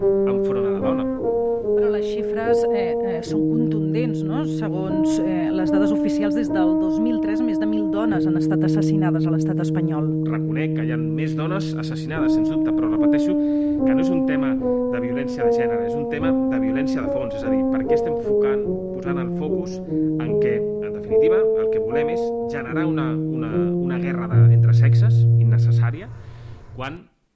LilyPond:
\new Staff \with { instrumentName = "tuba" } { \time 4/4 \tempo 4 = 74 g4 c'8 ais8 gis4 ais4 | dis2 dis'4 d'4 | dis'2 dis2~ | dis2. dis'4 |
d'4 c'4 b4 ais4 | c'4 cis'8 c'8 ais8 gis8 fis8 f8 | fis8 dis8 gis4 a4 ais4 | dis4 f4 ais,2 | }